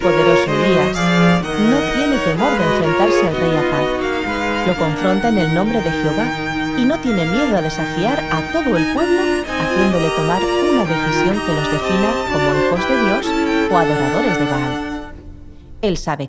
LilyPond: <<
  \new Staff \with { instrumentName = "violin" } { \time 4/4 \tempo 4 = 127 cis''4 dis''4 f''4 fis''4~ | fis''4 f''8 dis''8 cis''4 dis''4~ | dis''8 f''2 fis''4. | g''2. f''4 |
g''2~ g''8 gis''8 ais''4 | gis''4 ais''2 g''4 | ais''4 a''2 g''4 | a''8 g''8 fis''2. | }
  \new Staff \with { instrumentName = "violin" } { \time 4/4 ais'4 c''4 d''4 dis''4~ | dis''8 cis''8 b'4 ais'8 gis'8 fis'8 f'8 | fis'4 b'4 ais'2~ | ais'1~ |
ais'1 | dis''2 d''4 ais'4 | dis''2 d''8 c''8 b'4 | a'1 | }
  \new Staff \with { instrumentName = "viola" } { \time 4/4 f'4 fis'4 gis'4 ais'4~ | ais'4 gis'8 fis'8 f'4 dis'4~ | dis'2 d'4 dis'4~ | dis'2.~ dis'8 d'8 |
dis'2. f'4 | dis'8 f'8 g'4 f'4 dis'8 f'8 | g'2 fis'4 g'4 | e'4 d'2. | }
  \new Staff \with { instrumentName = "cello" } { \time 4/4 ais4 gis8 fis8 f4 dis4 | dis'4 gis4 ais4 b4~ | b8 ais8 gis4 ais4 dis4~ | dis2. ais4 |
dis2 dis'4 d'4 | c'4 ais2 dis4 | dis'8 d'8 c'4 d'4 e'4 | cis'4 d'2. | }
>>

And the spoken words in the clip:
poderoso Elías no tiene temor de enfrentarse al rey Acab. Lo confronta en el nombre de Jehová y no tiene miedo a desafiar a todo el pueblo haciéndole tomar una decisión que los defina como hijos de Dios o adoradores de Baal. Él sabe